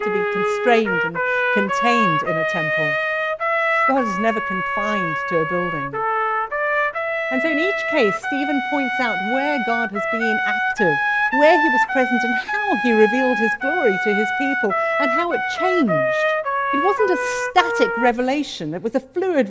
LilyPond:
\new Staff \with { instrumentName = "trumpet" } { \time 4/4 \tempo 4 = 106 gis'4. ais'8 b'4 cis''4 | dis''2 e''4 cis''4~ | cis''2~ cis''8 a'4 d''8~ | d''16 e''2~ e''16 fis''4.~ |
fis''4. e''8 fis''4 gis''4 | a''4 fis''4 gis''2 | fis''2 e''4 fis''8 e''8 | dis''4 cis''4 b'4 ais'4 | }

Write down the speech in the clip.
to be constrained and contained in a temple. God is never confined to a building. And so, in each case, Stephen points out where God has been active, where he was present, and how he revealed his glory to his people, and how it changed. It wasn't a static revelation, it was a fluid